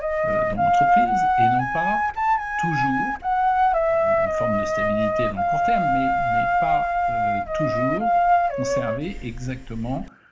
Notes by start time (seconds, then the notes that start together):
0.00 D#5
0.56 F5
1.05 F#5
1.58 G#5
2.15 A5
2.37 G#5
3.21 F#5
3.73 E5
4.26 D#5
5.35 F5
7.46 D#5
7.99 F5
8.49 C#5